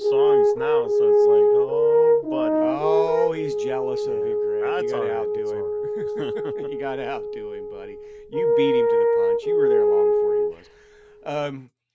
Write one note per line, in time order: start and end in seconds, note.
0.00 0.56 G#4
0.56 0.84 A#4
0.84 1.67 G#4
1.68 2.23 A#4
2.23 2.78 D#4
2.79 3.07 G#4
3.07 3.33 A#4
3.33 8.32 G#4
8.32 9.43 A#4
9.43 10.54 G#4